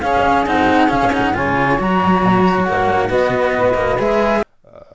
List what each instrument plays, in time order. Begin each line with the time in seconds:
0.00 cello C#4, saxophone G#4, flute F5
0.46 cello C4 D#4, flute F#5
0.88 cello C#4, flute F5
1.12 cello D#4, flute F#5
1.34 cello C#3 F4, saxophone C#5, flute G#5
1.78 cello F#3 F#4, flute A#5
2.63 cello A#3, flute F#5
3.08 cello B3, saxophone B4, flute D#5
3.74 cello A#3
3.99 cello G#3 G#4, flute E5